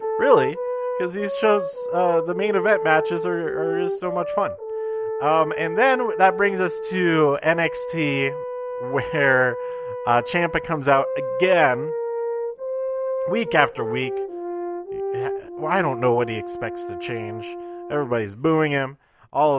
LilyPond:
\new Staff \with { instrumentName = "horn" } { \time 4/4 \tempo 4 = 105 a'4 b'4 cis''4 b'4 | a'2 g'4 d''4 | a'1~ | a'4 b'2.~ |
b'2. c''4~ | c''8 ais'4. c''4. ais'8 | a'8 g'8 f'4 g'4 f'4~ | f'1 | }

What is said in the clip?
really, because these shows, uh, the main event matches are, are just so much fun. Um, and then that brings us to NXT, where uh, Ciampa comes out again, week after week. Well, I don't know what he expects to change. Everybody's booing him, all